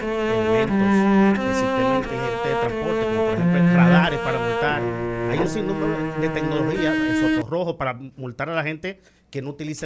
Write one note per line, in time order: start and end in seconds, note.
0.00 0.67 A3
0.68 1.35 G3
1.36 2.03 C4
2.04 2.69 A#3
2.69 3.37 A3
3.37 4.04 F3
4.04 4.69 A#3
4.69 5.36 A#2
5.43 6.75 D#3
6.75 7.42 D#4